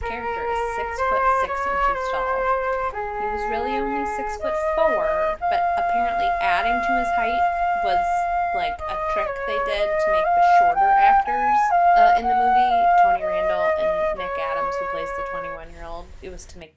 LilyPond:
\new Staff \with { instrumentName = "flute" } { \time 4/4 \tempo 4 = 123 ais'2 c''4 cis''4 | c''2 gis'2~ | gis'4 dis''2 f''4~ | f''1~ |
f''2 dis''4 cis''4 | dis''4 f''4 g''4 gis''4 | f''4 fis''4 f''4 dis''4~ | dis''4 cis''2. | }